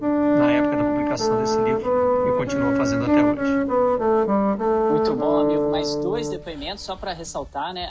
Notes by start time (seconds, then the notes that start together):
0.00 D4
1.18 A3
1.82 B3
2.45 C#4
3.05 D4
3.35 C#4
3.67 B3
3.98 A3
4.26 G3
4.58 A3
5.15 D3